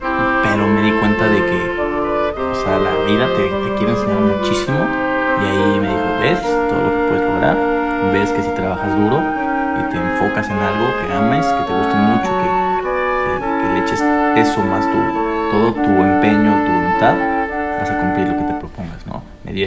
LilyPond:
<<
  \new Staff \with { instrumentName = "flute" } { \time 4/4 \tempo 4 = 103 c''2. d''4 | dis''2 d''2 | c''2 f''2~ | f''2. g''4~ |
g''4 gis''2 f''4 | fis''4 a''4 gis''2 | fis''4 a''2 fis''4 | a''4. g''8 fis''2 | }
  \new Staff \with { instrumentName = "oboe" } { \time 4/4 g'4 a'2~ a'8 b'8 | c''2. b'4 | g'2 c''4 ais'4~ | ais'1~ |
ais'4 gis'4 c''4 cis''4~ | cis''2 d''4 a'4~ | a'2 cis''4 a'4~ | a'1 | }
  \new Staff \with { instrumentName = "clarinet" } { \time 4/4 e'2 f'2 | g'2~ g'8 gis'8 g'8 f'8 | dis'2. d'4~ | d'2. dis'4~ |
dis'2 gis'2 | cis'4 fis'2 e'4 | d'4 e'2 d'4~ | d'4 e'4 d'2 | }
  \new Staff \with { instrumentName = "bassoon" } { \time 4/4 c'4 a4 f4 d4 | c8 d8 dis8 f8 g2 | c4 c'8 ais8 a4 ais4~ | ais2. dis'4 |
cis'4 c'4 gis4 cis'4 | a8 gis8 fis4 b4 cis'4 | d'4 cis'4 a4 d'4~ | d'4 cis'4 d'2 | }
>>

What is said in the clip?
Pero me di cuenta de que, o sea, la vida te, te quiere enseñar muchísimo. Y ahí me dijo, ¿ves todo lo que puedes lograr? ves que si trabajas duro y te enfocas en algo que ames, que te guste mucho, que, que, le eches eso más tu, todo tu empeño, tu voluntad, vas a cumplir lo que te propongas, ¿no? Me dio